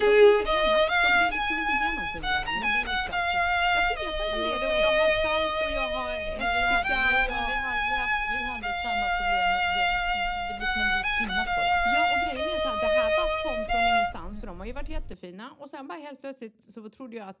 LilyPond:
\new Staff \with { instrumentName = "violin" } { \time 4/4 \tempo 4 = 136 gis'4 dis''4 f''4 gis''4~ | gis''4 fis''8 ais''8 gis''8 fis''8 f''4~ | f''4 dis''2.~ | dis''2~ dis''8 f''4 g''8~ |
g''8 gis''2. f''8~ | f''1 | fis''4 gis''8 fis''8 f''2 | dis''2. f''4 | }